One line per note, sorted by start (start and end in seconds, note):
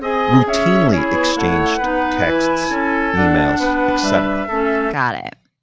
0.00 0.45 C4
0.00 0.90 G#4
0.00 0.46 D#5
0.00 0.48 G#5
0.46 1.10 C#4
0.46 0.90 C#5
0.46 0.92 E5
0.90 1.81 E4
0.90 1.35 G#4
0.90 1.36 C#5
1.10 1.32 B3
1.36 1.79 A3
1.36 1.77 C#5
1.36 2.26 F#5
1.77 2.24 B3
1.77 2.24 D#4
1.77 2.67 B4
2.24 2.69 E3
2.24 3.14 E4
2.24 3.15 G#5
2.69 3.14 C#4
2.69 3.59 A4
3.14 4.48 D4
3.14 3.58 D4
3.14 4.04 F#5
3.58 4.02 B3
3.58 4.48 B4
4.02 4.46 G3
4.02 4.93 E5
4.48 4.94 A3
4.48 4.94 C#4
4.48 4.92 A4